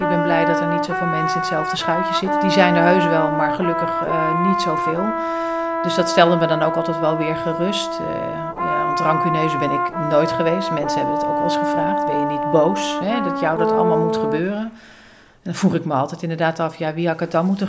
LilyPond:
\new Staff \with { instrumentName = "trombone" } { \time 4/4 \tempo 4 = 133 d'2 fis'2 | e'4 d'2. | e'4 f'2 e'4~ | e'1~ |
e'2. f'4~ | f'2 e'2 | d'1~ | d'4 cis'4 a2 | }